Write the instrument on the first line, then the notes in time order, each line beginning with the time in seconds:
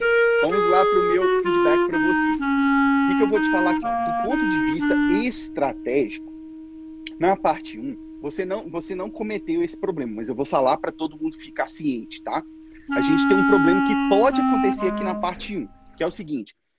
clarinet
0.01 A#4
0.49 G#4
1.18 F#4
1.42 F4
1.90 D#4
2.37 C#4
3.32 D#4
3.81 A#3
4.28 D#4
4.78 D4
5.23 D#4
12.88 C#4
14.29 C4
14.76 G#3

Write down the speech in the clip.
Vamos lá para o meu feedback para você. O que, que eu vou te falar aqui? Ó? Do ponto de vista estratégico, na parte 1, você não, você não cometeu esse problema, mas eu vou falar para todo mundo ficar ciente, tá? A gente tem um problema que pode acontecer aqui na parte 1, que é o seguinte: